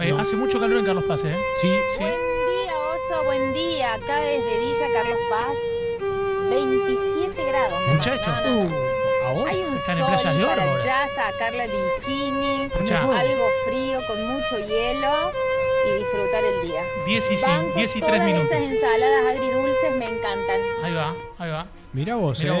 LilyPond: \new Staff \with { instrumentName = "violin" } { \time 4/4 \tempo 4 = 90 g'2 c''4 b'4 | c''2 ais'2~ | ais'4 g'2 c''8 cis''8 | dis''4 c''4 cis''2~ |
cis''4. c''8 cis''4 c''4~ | c''4 dis''4 d''4 c''4 | b'4 c''2 ais'4 | a'4 c''4 ais'2 | }